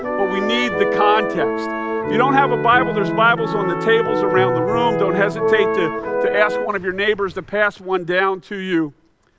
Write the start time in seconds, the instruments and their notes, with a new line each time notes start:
0.00 tuba B3, trombone D4, horn F#4, trumpet D5
0.69 tuba G#3, trombone B3, horn E4
1.35 tuba A3, trombone A3, trumpet C#5
2.02 tuba D3, horn F#4, trumpet B4
2.69 tuba E3, trombone G#3, horn E4
3.35 trombone C#4, horn F#4, trumpet A4
4.01 tuba D#3, trombone B3
4.35 tuba B2
4.66 tuba E3, horn E4, trumpet G#4
5.35 trombone A3, tuba A3, trumpet C#5
6.03 tuba G#3, trombone B3, trumpet B4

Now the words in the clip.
but we need the context. If you don't have a Bible, there's Bibles on the tables around the room. Don't hesitate to, to ask one of your neighbors to pass one down to you.